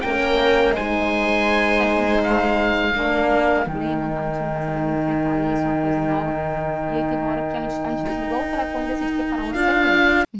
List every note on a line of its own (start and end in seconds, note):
0.00 0.77 A#3
0.00 0.76 C#4
0.00 0.74 A#4
0.00 0.73 G5
0.74 2.94 G#3
0.74 2.93 D#4
0.74 2.94 C5
0.74 2.21 G#5
2.23 3.68 F5
2.93 3.66 A#3
2.93 3.66 D4
2.93 10.25 A#4
3.66 8.05 D#3
3.66 9.54 D#4
3.66 9.51 G5
8.09 9.54 D#4
9.51 10.25 D4
9.51 10.25 F4
9.51 10.24 F5